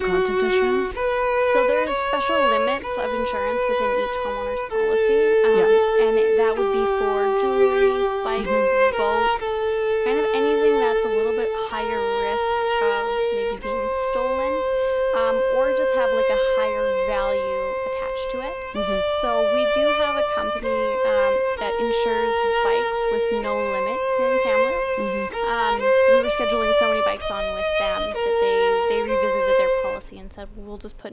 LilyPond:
\new Staff \with { instrumentName = "violin" } { \time 4/4 \tempo 4 = 64 fis'4 b'4 cis''4 b'4~ | b'4 a'2 g'4~ | g'4 c''8 ais'8 a'2~ | a'8 ais'2 c''4.~ |
c''1 | d''2 c''4 ais'4~ | ais'4 c''2 ais'8 c''8 | d''4 dis''4 ais'4 c''4 | }